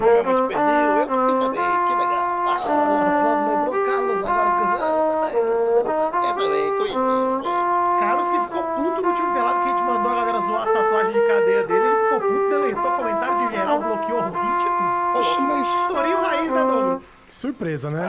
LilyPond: \new Staff \with { instrumentName = "trombone" } { \time 4/4 \tempo 4 = 113 ais8 c'8 d'4 c'4 f'4~ | f'4 d'2 g'4 | f'4 dis'4 ais4 dis'8 f'8 | g'4 c'4 f'2 |
e'4 f'2. | a'4 ais'4 a'4 g'4 | f'8 e'8 f'8 e'16 d'16 e'4 f'4~ | f'2 e'4 c'4 | }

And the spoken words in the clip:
Comeu muito pernil? Eu comi também, que legal. Olha só, me lembrou Carlos agora, que eu também, eu também, também. Eu também, comi também. Carlos que ficou puto no último pelado que a gente mandou a galera zoar as tatuagens de cadeia dele. Ele ficou puto, deletou comentário de geral, bloqueou ouvinte e tudo. Oxe, mas... Torinho raiz, né, Douglas? Que surpresa, né?